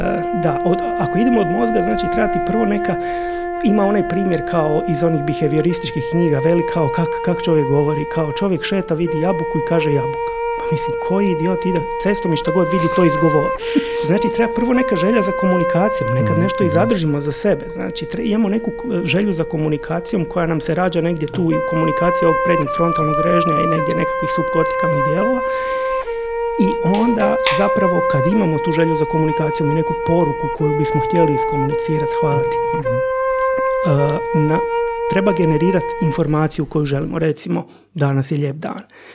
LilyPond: \new Staff \with { instrumentName = "flute" } { \time 4/4 \tempo 4 = 53 f'1~ | f'4 ais'2~ ais'8 a'8 | ais'2. c''4 | ais'4 c''2 ais'4~ |
ais'2. c''4 | d''4 c''2 ais'4 | c''4 ais'2 a'4 | ais'4 c''4 ais'2 | }